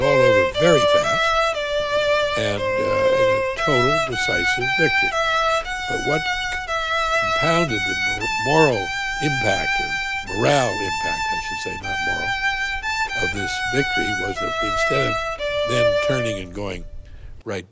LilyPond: \new Staff \with { instrumentName = "violin" } { \time 4/4 \tempo 4 = 117 c''4 d''4 e''4 d''4~ | d''4 c''2 e''4 | fis''4 g''4 e''4 fis''4~ | fis''4 e''2 fis''4 |
a''4 g''2. | a''2. g''4~ | g''4 a''8 g''8 fis''2 | e''2 d''2 | }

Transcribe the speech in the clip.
all over very fast, and, uh, and a total decisive victory. But what c- compounded the mor- moral impact, or morale impact, I should say, not moral, of this victory was that instead of then turning and going right